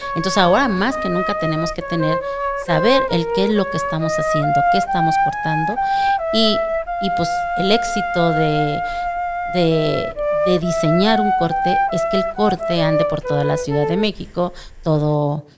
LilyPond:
\new Staff \with { instrumentName = "flute" } { \time 4/4 \tempo 4 = 136 cis''2 dis''2 | cis''8 c''8 cis''4 c''4 ais'4 | cis''4 dis''4 f''4 g''4 | gis''4 g''4 e''4. f''8~ |
f''1~ | f''2 e''4 d''4 | e''4 fis''4 g''4 e''4 | fis''8 e''8 d''4 b'4 a'4 | }